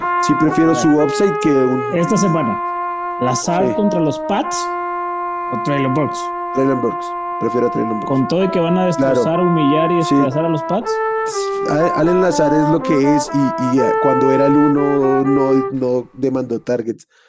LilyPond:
\new Staff \with { instrumentName = "trombone" } { \time 4/4 \tempo 4 = 122 f'4 fis'4 gis'2 | f'2. dis'4~ | dis'4 f'2.~ | f'1~ |
f'4 e'2 f'4~ | f'4 e'4 a'4 g'4 | f'8 e'8 d'4 c'8 d'8 e'4 | a'2 g'8 fis'8 g'4 | }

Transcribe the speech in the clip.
sí prefiero su upside que un... Esta semana. ¿Lazar contra los Pats o Traylon Burks? Traylon Burks. Prefiero a Traylon Burks. Con todo y que van a destrozar, humillar y despedazar a los Pats. Allen Lazar es lo que es y, eh, cuando era el uno no, no demandó targets,